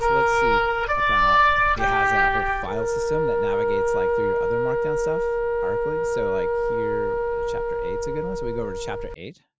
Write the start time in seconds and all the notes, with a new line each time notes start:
0.00 A#4
0.88 D5
1.77 G4
2.67 A#4